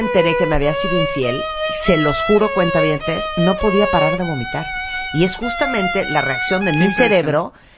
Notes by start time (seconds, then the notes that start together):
0.00 B4
0.61 C#5
1.22 D#5
1.81 E5
2.39 C#5
3.00 D#5
3.58 C#5
4.20 F#5
5.42 F5
6.01 F#5
6.60 G#5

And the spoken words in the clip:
enteré que me había sido infiel, se los juro, cuentavientes, no podía parar de vomitar. Y es justamente la reacción de mi cerebro,